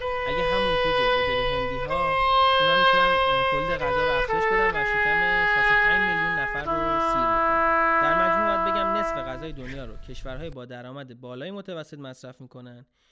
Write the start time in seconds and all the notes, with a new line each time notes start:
0.00 B4
1.89 C5
3.80 B4
4.28 A4
4.73 G#4
6.64 E4